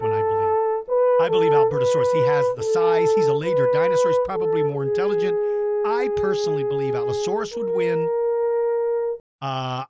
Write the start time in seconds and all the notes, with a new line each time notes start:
0.00 A4
0.88 B4
1.28 A4
1.70 B4
2.57 A4
3.42 B4
4.31 A4
4.72 G#4
7.51 A#4